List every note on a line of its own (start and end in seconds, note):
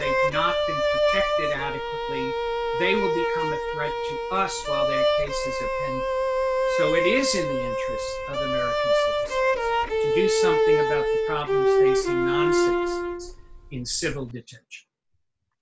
0.00 0.31 C5
0.32 1.55 D5
1.57 4.64 A#4
4.64 5.26 D5
5.28 8.33 C5
8.33 9.26 D5
9.30 9.56 C5
9.56 9.87 A#4
9.89 11.43 A4
11.47 12.04 G4
12.04 13.28 F4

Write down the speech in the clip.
they've not been protected adequately, they will become a threat to us while their cases are pending. So it is in the interest of American citizens to do something about the problems facing non citizens in civil detention.